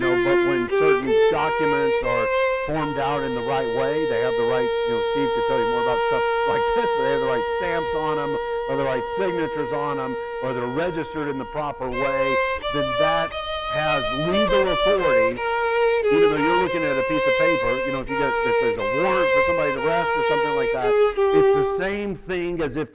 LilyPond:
\new Staff \with { instrumentName = "violin" } { \time 4/4 \tempo 4 = 88 f'4 g'8 a'8 ais'4 c''4 | ais'1~ | ais'1~ | ais'1~ |
ais'4. c''4 d''4 dis''8~ | dis''4 d''16 c''16 d''8 c''8 ais'4 gis'8 | ais'8 c''2 ais'4 c''8~ | c''4 ais'4. gis'8 g'4 | }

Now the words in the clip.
know, but when certain documents are formed out in the right way. They have the right, you know, Steve could tell you more about stuff like this, but they have the right stamps on them, or the right signatures on them, or they're registered in the proper way, then that has legal authority. Even though you're looking at a piece of paper, you know, if you get if there's a warrant for somebody's arrest or something like that, it's the same thing as if